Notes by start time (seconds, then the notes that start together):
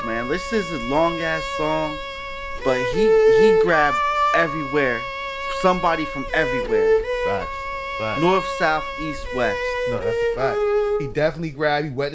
0.00 C#5
2.60 B4
2.93 A4
3.70 D5
4.45 C#5
6.29 B4
6.68 A4
7.03 B4
7.40 C#5
9.25 B4
10.01 A#4
10.38 G#4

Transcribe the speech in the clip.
man. This is a long ass song, but he he grabbed everywhere, somebody from everywhere, Facts. Facts. north, south, east, west. No, that's a fact. He definitely grabbed. He went